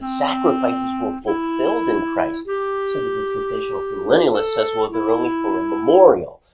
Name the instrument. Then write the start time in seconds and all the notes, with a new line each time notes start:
clarinet
0.01 C4
1.24 E4
2.45 G4
4.30 A4
4.90 E4